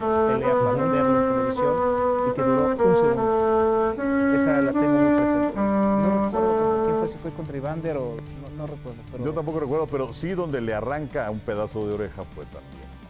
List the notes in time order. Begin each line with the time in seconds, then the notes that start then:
0.00 A3
0.42 B3
0.77 C4
1.55 B3
2.36 C4
2.77 A#3
3.15 A3
3.96 C#4
4.72 D4
5.55 G3
6.31 A3
7.08 D3